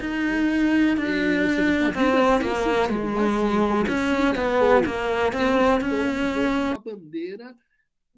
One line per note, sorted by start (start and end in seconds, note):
0.00 0.97 D#4
0.97 1.94 D4
1.94 2.41 C4
2.41 2.89 A#3
2.89 3.85 G#3
3.88 4.35 C#4
4.35 4.83 B3
4.85 5.32 A#3
5.32 5.80 C4
5.80 6.76 C#4